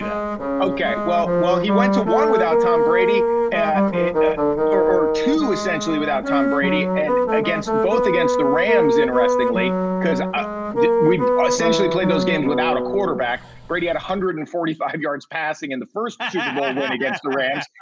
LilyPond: \new Staff \with { instrumentName = "bassoon" } { \time 4/4 \tempo 4 = 145 gis4 cis4 gis4 f4 | g4 a4 ais2~ | ais8 gis8 g8 f8 dis8 d8 dis4~ | dis4 gis2 cis'4 |
fis4 b8 a8 gis8 a8 b4~ | b4 ais4 b4 fis4~ | fis4 gis4 ais4 b4 | e4 fis4 b,2 | }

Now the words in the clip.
though? Okay, well, well, he went to one without Tom Brady, uh, uh, or, or, two essentially without Tom Brady, and against both against the Rams. Interestingly, because uh, we essentially played those games without a quarterback. Brady had 145 yards passing in the first Super Bowl win against the Rams,